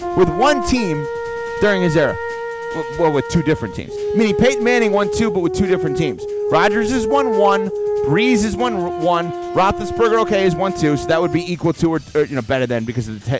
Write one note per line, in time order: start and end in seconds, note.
0.00 0.75 F4
0.75 3.83 A#4
3.88 5.38 G#4
5.38 6.15 F#4
6.17 6.92 G#4
6.92 7.67 A4
7.67 8.44 G#4
8.44 11.51 F4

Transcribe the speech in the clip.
with one team during his era. Well, well, with two different teams. Meaning Peyton Manning won two, but with two different teams. Rodgers is won one. Brees is one one. Roethlisberger, okay, is one two. So that would be equal to or, or you know better than because of the,